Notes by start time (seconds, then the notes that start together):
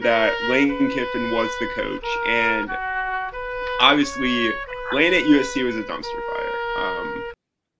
0.00 A#4
0.68 B4
2.02 A#4
2.67 F#4
3.32 B4
4.01 C#5
4.67 B4
6.02 A#4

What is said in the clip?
that Lane Kiffin was the coach, and obviously Lane at USC was a dumpster fire. Um,